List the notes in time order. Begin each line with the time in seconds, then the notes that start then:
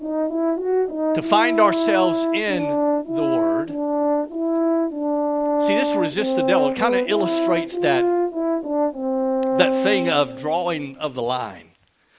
0.00 D#4
0.29 E4
0.57 F#4
0.89 D#4
1.20 E4
2.47 D4
3.04 E4
3.67 D4
4.30 E4
4.91 D4
6.15 C4
6.76 B3
7.05 E4
7.72 F4
8.31 E4
8.63 D4
8.92 C4